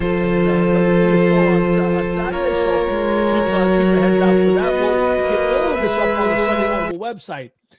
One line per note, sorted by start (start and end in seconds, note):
0.00 2.29 F3
0.00 3.42 F4
0.00 2.31 A4
0.00 2.31 C5
2.30 2.88 A#3
2.30 4.59 A#4
2.30 4.62 C#5
2.89 3.47 G#3
3.42 4.61 F#3
3.42 5.73 F#4
4.59 5.19 B3
4.59 6.90 B4
4.59 5.75 D#5
5.19 5.77 A#3
5.75 6.91 G#3
5.75 6.91 G#4
5.75 6.90 E5